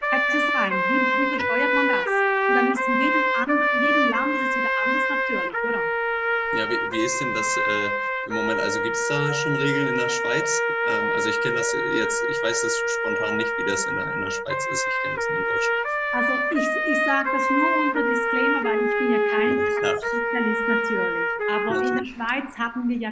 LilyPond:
\new Staff \with { instrumentName = "trumpet" } { \time 4/4 \tempo 4 = 87 d''4 c''4 b'4 g'4 | c''4 d''4 c''2 | ais'2 c''2 | ais'1~ |
ais'1~ | ais'4 c''4 ais'4 d''4 | dis''4 c''4 ais'4 gis'4~ | gis'4 ais'2 gis'8 fis'8 | }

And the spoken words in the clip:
Taxes rein. Wie, wie versteuert man das? Und dann ist in jedem, anderen, in jedem Land ist es wieder anders natürlich, oder? Ja, wie, wie ist denn das äh, im Moment? Also gibt es da schon Regeln in der Schweiz? Ähm, also ich kenne das jetzt, ich weiß das spontan nicht, wie das in der, in der Schweiz ist. Ich kenne das nur in Deutschland. Also ich, ich sage das nur unter Disclaimer, weil ich bin ja kein Tax-Spezialist natürlich. Aber natürlich. in der Schweiz haben wir ja